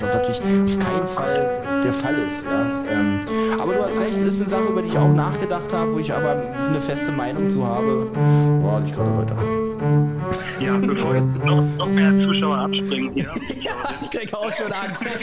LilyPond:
\new Staff \with { instrumentName = "double bass" } { \time 4/4 \tempo 4 = 147 b4 g4 fis4 b4 | cis'4 d'4 cis'4 d'4 | a4 b8 a8 g4 a4 | d4 gis4 a4 b4 |
cis'4 d'4 g4 a4 | d2 a,4 a4 | d4 fis4 g4 c4 | d4 g2. | }